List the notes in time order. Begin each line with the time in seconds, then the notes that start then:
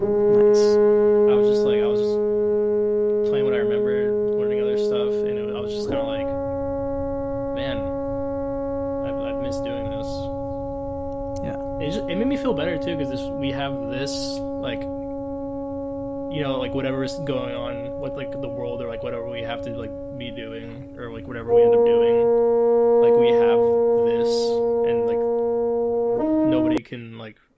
0.00 G#3
5.89 C#4
21.47 A#3
26.18 D#4